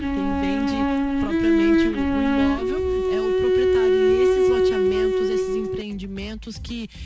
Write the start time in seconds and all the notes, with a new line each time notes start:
0.00 C#4
1.29 E4
1.94 C#4
2.57 F#4